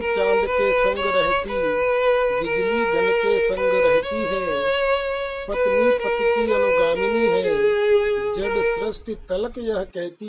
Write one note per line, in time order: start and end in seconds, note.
0.00 0.46 A#4
0.46 0.94 B4
0.96 1.44 C#5
1.48 2.43 B4
2.43 3.53 A#4
3.56 4.02 B4
4.02 5.49 C#5
5.52 5.99 B4
5.99 6.47 A#4
6.47 6.94 B4
6.94 7.43 A#4
7.43 8.40 G#4
8.42 8.91 A#4